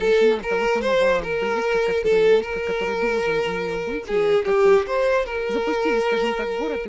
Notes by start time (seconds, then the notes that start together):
0.00 A4
0.42 A#4
0.81 C5
1.23 A#4
2.03 A4
2.42 A#4
4.07 G#4
4.45 G4
4.86 C5
5.25 A#4